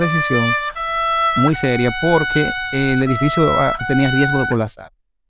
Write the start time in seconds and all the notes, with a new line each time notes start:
0.00 D5
0.75 E5
1.52 F#5
3.05 E5
3.78 F#5